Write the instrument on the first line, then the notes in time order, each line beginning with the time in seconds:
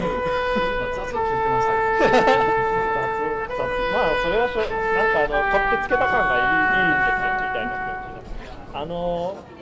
oboe
0.00 B4
1.14 A4
3.49 B4
4.69 A4
5.31 G4
5.88 F#4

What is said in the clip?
まあ、雑って言ってましたけど、ね、雑雑。まあそれはしょなんかあの取ってつけた感がいいいいんですよみたいな感じで。あの